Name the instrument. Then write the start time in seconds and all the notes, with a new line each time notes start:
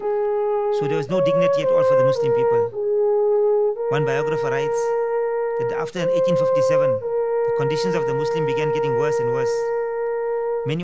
horn
0.00 G#4
1.09 C#5
1.62 C5
2.15 A#4
2.72 G#4
3.75 A#4
5.95 C5
7.01 A#4